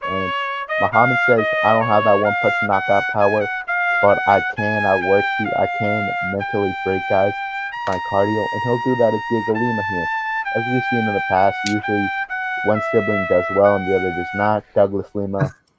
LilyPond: \new Staff \with { instrumentName = "trumpet" } { \time 4/4 \tempo 4 = 132 cis''4. dis''8 f''4 dis''4 | cis''4 f''4 fis''4 gis''8 fis''8 | f''4 fis''4 gis''4 g''4 | f''2 g''2~ |
g''4 ais''2.~ | ais''4 a''2 g''4~ | g''4 fis''4 g''4 fis''4 | e''2 fis''2 | }